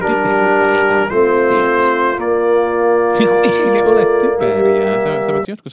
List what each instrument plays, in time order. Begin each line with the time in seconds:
0.00 tuba G3, trombone D4, horn G4, trumpet A#4
1.09 tuba A3, trombone C4, horn F4, trumpet C5
2.16 trombone A#3, tuba A#3, trumpet D5
3.83 tuba A3
4.38 tuba G3, horn G4, trumpet E5